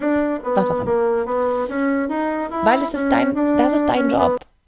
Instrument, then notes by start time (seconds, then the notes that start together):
bassoon
0.00 D4
0.43 B3
0.85 A#3
1.25 B3
1.68 C#4
2.09 D#4
2.50 E4
2.92 C#4
3.34 D4
3.94 C#4
4.17 B3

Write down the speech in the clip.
was auch immer. Weil es ist dein, das ist dein Job.